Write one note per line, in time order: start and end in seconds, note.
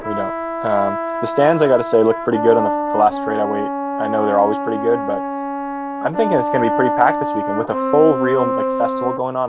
0.00 2.31 E4
2.33 3.07 D4
3.07 6.13 C#4
6.13 7.67 D4
7.71 9.21 C4